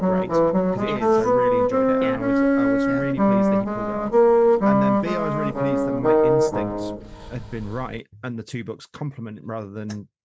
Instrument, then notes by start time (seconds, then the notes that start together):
bassoon
0.00 F#3
0.28 E3
0.52 F#3
0.75 G#3
0.99 A3
1.22 B3
1.70 C4
2.19 C#4
3.17 G3
3.64 G#3
4.11 A#3
4.59 G3
5.04 G#3
5.53 C#3
6.02 D#3
6.51 G#2